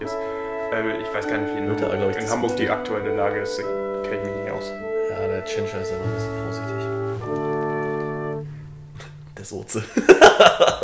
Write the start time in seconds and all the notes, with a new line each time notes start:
0.00 C#4 E4 A4 E5
1.22 D4 F#5
1.82 C#4
2.41 B3 B4
3.01 A3
3.61 G3 E5
4.79 A3 A4
5.99 A2 C#4
6.64 G4
7.20 D3 A3 F#4 D5